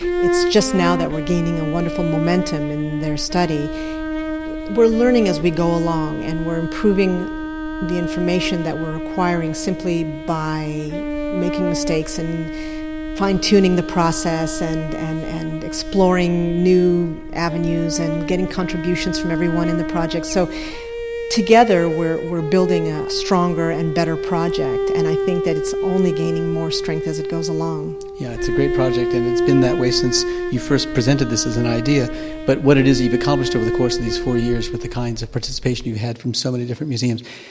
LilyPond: \new Staff \with { instrumentName = "viola" } { \time 4/4 \tempo 4 = 55 f'8 c'8 d'2 dis'4~ | dis'8 d'8 dis'2.~ | dis'2 d'4 dis'4~ | dis'1 |
d'4 dis'2 ais'4~ | ais'8 gis'8 g'2.~ | g'2 f'2 | dis'2 f'2 | }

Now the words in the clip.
it's just now that we're gaining a wonderful momentum in their study. We're learning as we go along and we're improving the information that we're acquiring simply by making mistakes and fine tuning the process and, and, and exploring new avenues and getting contributions from everyone in the project. So together we're, we're building a stronger and better project and i think that it's only gaining more strength as it goes along. Yeah it's a great project and it's been that way since you first presented this as an idea but what it is you've accomplished over the course of these four years with the kinds of participation you've had from so many different museums